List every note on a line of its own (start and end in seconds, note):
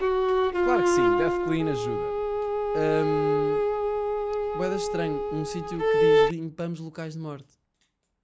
0.00 0.53 F#4
0.53 1.58 F4
1.58 5.78 G#4
5.78 6.31 A4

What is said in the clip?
Claro que sim, Death Clean ajuda. Um, Boeda estranho, um sítio que diz limpamos locais de morte.